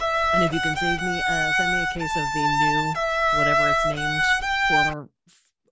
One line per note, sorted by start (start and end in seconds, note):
0.00 0.49 E5
0.52 0.75 F#5
0.75 0.98 G5
0.98 1.96 F#5
1.99 2.94 A5
2.94 3.93 E5
3.96 4.41 F#5
4.41 4.90 G5